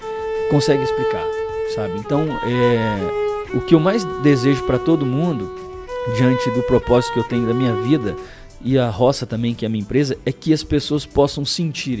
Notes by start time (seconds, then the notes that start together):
0.00 A4
2.02 G#4
2.27 A#4
2.50 B4
2.74 A#4
2.98 G#4
3.49 F#4
5.87 B4
6.81 A#4
7.31 F#4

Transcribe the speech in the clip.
consegue explicar sabe então é, o que eu mais desejo para todo mundo diante do propósito que eu tenho da minha vida e a roça também, que é a minha empresa, é que as pessoas possam sentir